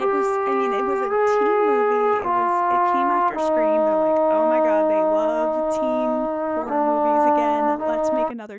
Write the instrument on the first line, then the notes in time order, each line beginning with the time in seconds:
trombone
0.00 G4
1.10 G#4
2.23 F4
3.33 D#4
6.68 D4
7.78 D#4